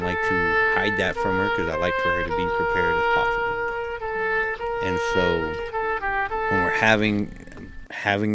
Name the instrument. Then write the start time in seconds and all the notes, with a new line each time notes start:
oboe
0.00 A4
1.15 A#4
1.72 C5
2.29 A#4
4.00 A4
4.59 A#4
5.72 A4
6.00 G4
6.30 A4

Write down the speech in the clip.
like to hide that from her because i like for her to be prepared as possible. And so when we're having having